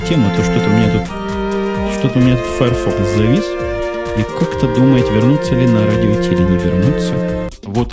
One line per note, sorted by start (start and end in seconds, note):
0.00 1.06 F3
0.00 1.07 C4
0.00 1.05 A4
0.00 1.06 F5
1.06 2.14 G3
1.06 2.13 G4
1.06 2.13 A#4
1.06 3.23 D#5
2.13 3.21 A3
2.13 4.27 F4
2.13 3.73 C5
3.21 4.28 A#3
3.21 4.31 D5
3.73 6.41 A#4
4.27 5.35 D#3
4.27 5.34 G4
4.27 7.49 C5
5.35 7.49 F3
5.35 6.68 F4
6.43 7.49 A4
6.68 7.48 D#4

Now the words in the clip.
тему, а то что-то у меня тут что-то у меня тут Firefox завис и как-то думает, вернуться ли на радио или не вернуться. Вот